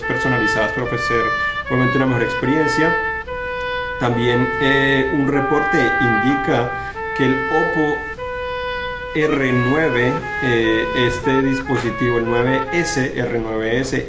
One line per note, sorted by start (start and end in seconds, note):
0.01 0.83 A4
0.84 1.64 D5
1.64 2.05 C#5
2.06 2.43 B4
2.43 3.24 A4
3.27 4.08 B4
4.10 5.32 A4
5.32 6.94 G4
6.94 8.16 A4
8.17 9.19 B4
9.20 9.28 C#5
9.28 9.38 D#5
9.40 9.81 C#5
9.81 9.99 B4
9.99 10.19 A4
10.21 10.62 G#4
10.62 11.22 B4
11.22 11.42 A4
11.42 11.63 B4
11.64 11.83 G#4
11.83 12.24 C#5
12.24 12.44 B4
12.45 12.65 A4
12.65 13.06 G#4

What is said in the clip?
personalizadas para ofrecer obviamente una mejor experiencia. También eh, un reporte indica que el Oppo R9, eh, este dispositivo, el 9S, R9S,